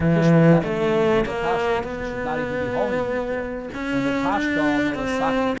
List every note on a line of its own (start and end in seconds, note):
0.00 0.62 E3
0.63 1.25 A3
1.25 1.83 A#3
1.83 3.69 B3
3.74 4.32 C#4
4.32 4.94 D4
4.94 5.56 C4